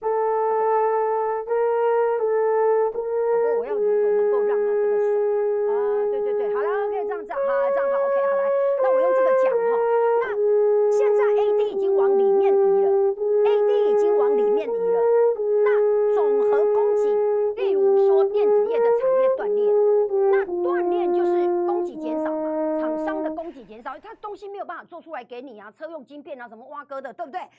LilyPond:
\new Staff \with { instrumentName = "horn" } { \time 4/4 \tempo 4 = 82 a'2 ais'4 a'4 | ais'4 gis'2.~ | gis'2 cis''2 | c''4 ais'4 gis'2 |
g'2 gis'2 | ais'4 gis'2. | g'4 gis'8 ais'8 c''8 gis'4 g'8 | f'2 dis'2 | }